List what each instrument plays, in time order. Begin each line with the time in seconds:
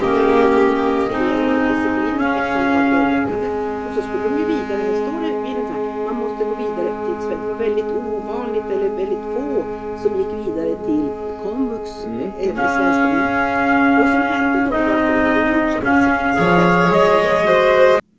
0.00 double bass A#3, clarinet C#4, violin G4, trumpet D#5
1.10 double bass C4, clarinet D#4, violin G#4
2.16 double bass C#4, clarinet C#4, trumpet F5
3.26 double bass G#3, clarinet C4, trumpet D#5
12.54 double bass C#4, clarinet C#4, trumpet F5
14.70 double bass C4, clarinet D#4, trumpet D#5
15.82 clarinet C#4, double bass C#4, trumpet F5
16.33 double bass F3, clarinet G#4, violin C#5
16.90 double bass G#3, trumpet D#5
17.43 clarinet F#4, violin C5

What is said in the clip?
Eh, De tog sig igenom SFI eftersom det var grundläggande. Och så skulle de ju vidare, här står det i den här, man måste gå vidare till ett svenskt. Det var väldigt ovanligt eller väldigt få som gick vidare till komvux, Mm, eh, eh, mm. svenska. Mm. Vad som hände då var att när de hade gjort sin SFI så testade vi dem igen.